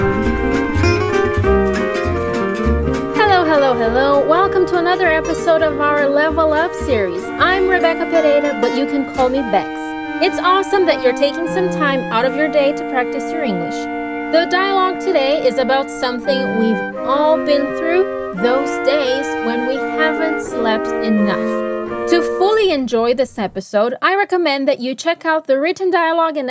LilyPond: <<
  \new Staff \with { instrumentName = "trumpet" } { \time 4/4 \tempo 4 = 85 c''4. d''8 dis''4 d''4 | dis''1~ | dis''2~ dis''16 f''4.~ f''16~ | f''4~ f''16 g''2~ g''8.~ |
g''16 gis''4 f''2~ f''8.~ | f''2. g''4 | dis''2 f''4 g''4 | f''4 dis''2 d''4 | }
  \new Staff \with { instrumentName = "horn" } { \time 4/4 g'4 gis'4 ais'8 c''8 ais'4~ | ais'1~ | ais'1~ | ais'2.~ ais'16 c''8.~ |
c''4~ c''16 ais'2~ ais'8.~ | ais'2. b'4 | c''2 ais'2~ | ais'8 gis'8 g'4 c''4 ais'4 | }
  \new Staff \with { instrumentName = "clarinet" } { \time 4/4 dis'4. f'8 g'4 f'4 | g'1~ | g'2~ g'16 d'4.~ d'16~ | d'4~ d'16 dis'2~ dis'8.~ |
dis'4~ dis'16 d'2~ d'8.~ | d'1 | dis'8 f'8 g'4 f'4 dis'4 | d'4 dis'4 f'2 | }
  \new Staff \with { instrumentName = "double bass" } { \time 4/4 c'8 ais8 gis4 g8 gis8 ais4 | dis1~ | dis4~ dis16 dis'4 ais4.~ ais16~ | ais4~ ais16 dis'4 d'4 c'8.~ |
c'16 f4 ais2~ ais8.~ | ais2. g4 | c'2 d'4 dis'4 | ais4 c'8 ais8 a4 ais4 | }
>>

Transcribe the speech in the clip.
Hello, hello, hello. Welcome to another episode of our Level Up series. I'm Rebecca Pereira, but you can call me Bex. It's awesome that you're taking some time out of your day to practice your English. The dialogue today is about something we've all been through those days when we haven't slept enough. To fully enjoy this episode, I recommend that you check out the written dialogue and